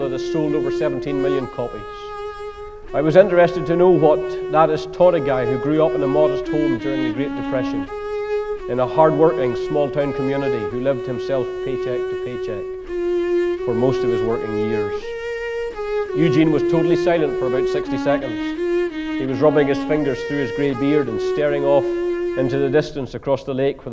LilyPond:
\new Staff \with { instrumentName = "viola" } { \time 4/4 \tempo 4 = 84 f'4. fis'8 gis'2 | fis'2. gis'4 | fis'4 e'8 dis'8 cis'4 gis'4 | fis'2 gis'4 fis'4~ |
fis'2 f'4 fis'4 | gis'4 ais'4 gis'8 fis'8 f'4 | fis'4 cis'8 dis'8 f'8 dis'8 cis'4 | ais'4 gis'8 fis'8 f'2 | }